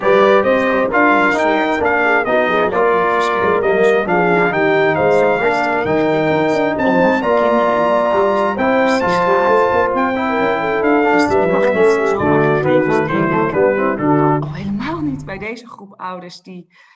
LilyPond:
<<
  \new Staff \with { instrumentName = "trumpet" } { \time 4/4 \tempo 4 = 133 d''4 dis''4 f''4 g''4 | f''4 dis''4 d''2 | dis''4 f''4 g''4 f''4~ | f''4 g''2 a''4 |
ais''2. g''4 | a''2 g''2 | f''4 e''2 d''4 | b'4 c''4 b'4 a'4 | }
  \new Staff \with { instrumentName = "horn" } { \time 4/4 b'4 c''4 ais'2~ | ais'8 gis'8 fis'8 gis'8 ais'2~ | ais'4 gis'4 g'4 c''4 | ais'2. c''4 |
d''2. c''4~ | c''2~ c''8. ais'8. a'8~ | a'4 b'4 a'8 g'8 fis'4~ | fis'4 e'4 d'8 e'8 fis'4 | }
  \new Staff \with { instrumentName = "trombone" } { \time 4/4 g'2 f'4 dis'4 | d'4 dis'4 f'2 | ais4 d'4 dis'2 | d'4 dis'2. |
f'2. e'4 | f'2~ f'8 e'4.~ | e'8 d'4 cis'16 b16 cis'4 a4 | b8 a8 g8 a8 b8 c'8 d'4 | }
  \new Staff \with { instrumentName = "tuba" } { \time 4/4 g4 c'4 d'4 dis'4 | ais4 b4 ais4. gis8 | g4 f4 dis4 gis4 | ais4 dis4 dis'8 d'8 c'4 |
ais2 g4 c'4 | f8 g8 a8 ais8 c'4 cis'4 | d'4 g4 a4 d4 | dis4 e8 fis8 g4 d4 | }
>>